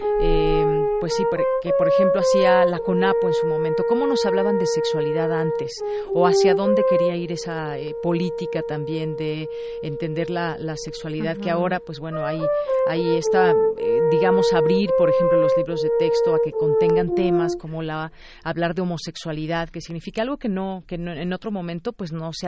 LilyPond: \new Staff \with { instrumentName = "horn" } { \time 4/4 \tempo 4 = 109 gis'2 ais'8 c''8 cis''4 | c''4 ais'2.~ | ais'2~ ais'8 gis'8 g'4 | c''4 ais'2.~ |
ais'1~ | ais'2 dis''8 d''8 c''8 ais'8 | a'4 ais'2 c''4~ | c''8 ais'4. a'4 f'4 | }